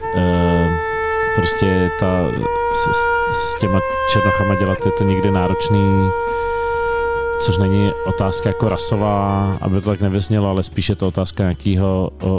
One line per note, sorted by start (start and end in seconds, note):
0.00 2.40 A4
2.41 3.59 A#4
3.59 4.79 C5
4.79 9.56 A#4